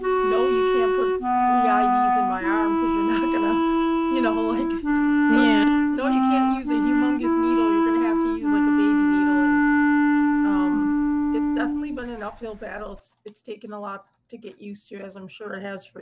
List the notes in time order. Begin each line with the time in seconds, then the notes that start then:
0.00 F#4
1.19 B3
2.40 E4
4.82 D4
5.99 C4
6.63 D4
7.19 E4
8.39 D4